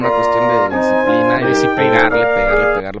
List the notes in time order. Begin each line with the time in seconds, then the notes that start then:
0.00 A#3 F4 D5 A#5
0.70 C4 D#4 C5 G#5
1.04 D4 F4
1.39 D#4 G4 A#4 G5
1.76 A4 C5
2.09 A#3 A#4 D5 F5
2.49 G#4